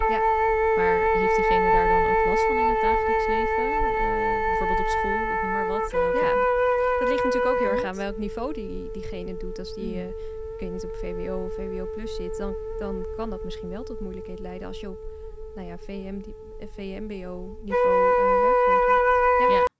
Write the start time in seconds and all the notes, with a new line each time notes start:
0.00 A4
5.92 B4
7.87 A4
17.70 B4